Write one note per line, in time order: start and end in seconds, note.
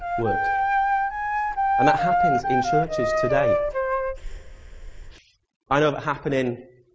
0.00 0.22 F5
0.23 1.10 G5
1.10 1.53 G#5
1.55 1.97 G5
1.97 2.40 F5
2.42 2.63 G5
2.63 2.85 F5
2.88 3.28 D#5
3.28 3.72 D5
3.73 4.17 C5